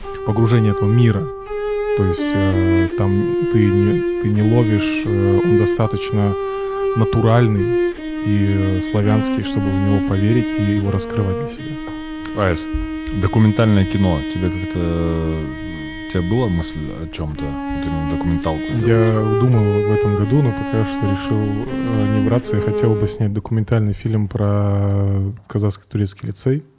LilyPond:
\new Staff \with { instrumentName = "viola" } { \time 4/4 \tempo 4 = 83 g'2 gis'4 d'8 e'8 | f'2 dis'4 f'4 | g'2~ g'8 f'8 dis'4~ | dis'8 c'8 cis'4 dis'4 ais4 |
dis'1~ | dis'1 | cis'4. dis'8 f'8 g'8 gis'4 | cis'2 c'4 gis4 | }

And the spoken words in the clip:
погружения этого мира. То есть э, там ты не, ты не ловишь, э, он достаточно натуральный и славянский, чтобы в него поверить и его раскрывать для себя. Айс, документальное кино. Тебе как-то... У тебя была мысль о чем-то? Вот именно документалку сделать? Я думал в этом году, но пока что решил э, не браться. Я хотел бы снять документальный фильм про казахский турецкий лицей.